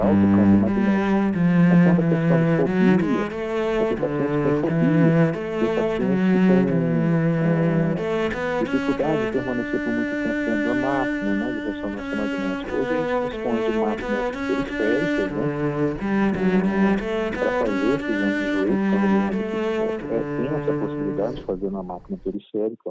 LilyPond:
\new Staff \with { instrumentName = "cello" } { \time 4/4 \tempo 4 = 90 g,4 g4 f4 e4 | fis8 gis8 a4 d4 e4 | a4 fis4 e2 | a8 b8 cis'8 a8 d'2~ |
d'2 cis'4 b4 | a4 b8 cis'8 d'4 d4 | g8 fis8 g8 a8 b8 cis'8 d'4 | g4 a4 d2 | }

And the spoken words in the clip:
alto campo magnético. É quando a questão de fobia, né? tem pacientes que têm fobia, tem pacientes que têm é, dificuldade de permanecer por muito tempo dentro da máquina né, de ressonância magnética. Hoje a gente dispõe de máquinas periféricas, né, é, para fazer esse exame de joelho, que é um exame que é, é, tem essa possibilidade de fazer na máquina periférica,